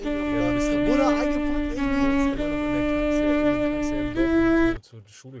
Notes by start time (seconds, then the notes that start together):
0.04 D4
1.76 C#4
2.37 D4
4.15 E4